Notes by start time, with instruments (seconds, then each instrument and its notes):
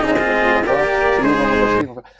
0.00 cello C4 D#4, flute G#4, trumpet D#5
0.18 cello F4
0.64 cello A#3 G4, flute A#4, trumpet D5
1.20 cello G#3 G#4, flute D#4, trumpet C5